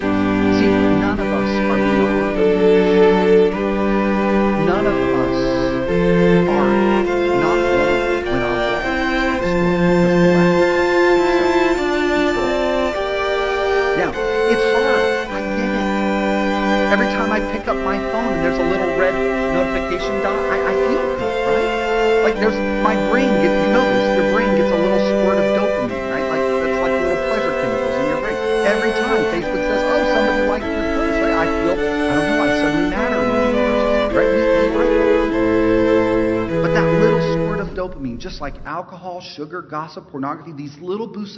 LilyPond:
<<
  \new Staff \with { instrumentName = "violin" } { \time 4/4 \tempo 4 = 51 g'4 b'4 a'4 b'4 | c''2 f''4 g''4 | a''2. g''4 | fis''4 g''2 e''4~ |
e''2 f''4 g''4~ | g''4 d''4 e''2 | fis''4 g''4 e''4 fis''4 | e''8 d''8 c''8 b'8 c''4 b'4 | }
  \new Staff \with { instrumentName = "violin" } { \time 4/4 d'4 g'4 a'4 g'4~ | g'4 a'8 ais'8 c''4 d''8 c''8~ | c''2 d''2 | c''4 b'2 g'4~ |
g'4 c''2 b'4~ | b'2 c''2~ | c''4 b'4 a'2 | b'4 a'8 gis'8 a'4 gis'4 | }
  \new Staff \with { instrumentName = "viola" } { \time 4/4 b4 d'2. | e'4 f'2~ f'8 e'8 | f'2. g'4 | a'4 d'2 c'4~ |
c'4 g'4 a'4 d'4~ | d'4 g'2. | a'4 d'4 e'4 d'4 | b4 e'2. | }
  \new Staff \with { instrumentName = "cello" } { \time 4/4 g,4 g4 fis4 g4 | c4 f8 g8 a4 ais8 c'8 | f4 f'8 e'8 d'8 c'8 ais4 | a4 g2 c'4~ |
c'4 b4 a4 g4~ | g2 c'4 b4 | a4 b4 cis'4 d'4 | gis4 a4 a,4 e4 | }
>>